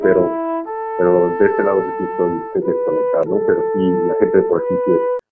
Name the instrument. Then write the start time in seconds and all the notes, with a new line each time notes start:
horn
0.00 E4
0.65 A4
2.61 B4
3.25 A4
4.56 B4